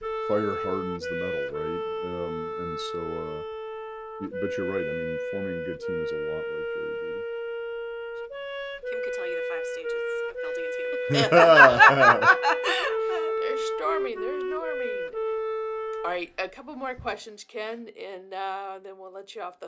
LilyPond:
\new Staff \with { instrumentName = "clarinet" } { \time 4/4 \tempo 4 = 119 a'2 b'4 a'4~ | a'1~ | a'8 b'2. ais'8~ | ais'1~ |
ais'8 cis''4 b'2 ais'8~ | ais'8 b'2~ b'8 cis''4 | b'4. a'2 g'8 | fis'4 b'4 a'2 | }